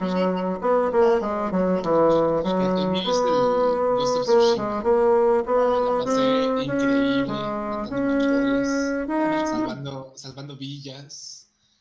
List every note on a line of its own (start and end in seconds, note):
0.00 0.59 F#3
0.61 0.91 B3
0.91 1.21 A#3
1.21 1.51 G#3
1.51 1.81 F#3
1.82 2.43 E3
2.43 3.04 F#3
3.04 4.25 B3
4.26 4.56 A#3
4.56 4.83 G#3
4.83 5.44 A#3
5.45 6.04 B3
6.04 6.65 C4
6.66 7.27 C#4
7.27 7.87 G#3
7.90 9.07 C#4
9.07 9.68 D#4